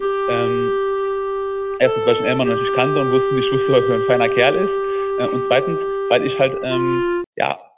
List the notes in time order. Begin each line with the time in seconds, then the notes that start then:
0.00 G4
1.81 A4
2.42 G4
6.69 F4